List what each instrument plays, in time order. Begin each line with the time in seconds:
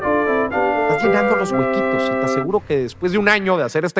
0.00 tuba D4, trombone F4, horn A4, trumpet D5
0.26 tuba C4, trombone E4
0.50 tuba B3, trombone D4, horn G4, trumpet F5
0.74 tuba A3, horn A4
1.02 tuba G3, trombone G4, horn B4
1.48 tuba C4, horn C5, trumpet E5